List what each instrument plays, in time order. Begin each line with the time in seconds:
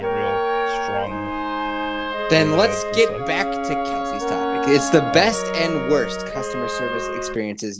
0.00 bassoon A#3, clarinet A#4, oboe C#5, flute G5
1.01 clarinet D#4, oboe C5
1.07 bassoon G#3, flute G#5
2.11 clarinet G#4, flute D#5
3.16 bassoon C#4, oboe C#5, flute F5
4.18 bassoon A#3, clarinet C#4, flute F#5
4.73 bassoon G#3, flute F5
5.28 bassoon F#3, clarinet A#4, flute D#5
6.32 bassoon G#3, clarinet G#4, oboe C5
6.86 clarinet F#4